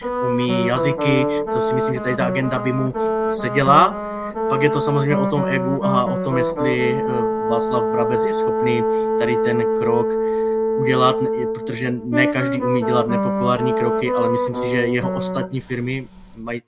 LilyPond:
\new Staff \with { instrumentName = "bassoon" } { \time 4/4 \tempo 4 = 124 b4 fis8 e8 d4 a4 | gis8 fis8 gis4 a4 gis8 fis8 | gis4 a4. g8 fis4 | g8 fis8 e8 d8 a2~ |
a1~ | a1~ | a4 d'8 cis'8 b8 a8 g4 | a4 b4 b,4 fis4 | }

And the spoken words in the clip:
umí jazyky, to si myslím, že tady ta agenda by mu seděla. Pak je to samozřejmě o tom egu a o tom, jestli eh, Václav Brabec je schopný tady ten krok udělat, protože ne každý umí dělat nepopulární kroky, ale myslím si, že jeho ostatní firmy, mají,